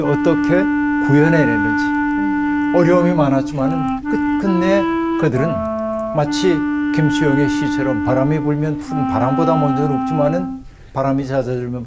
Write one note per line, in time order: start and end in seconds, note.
0.00 3.53 D4
3.56 4.00 C4
4.01 4.42 D4
4.42 5.31 E4
5.31 6.20 A3
6.22 8.86 D4
8.86 10.62 C4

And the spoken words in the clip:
어떻게 구현해냈는지 어려움이 많았지만은 끝끝내 그들은 마치 김수영의 시처럼 바람이 불면 풀은 바람보다 먼저 높지만은 바람이 잦아들면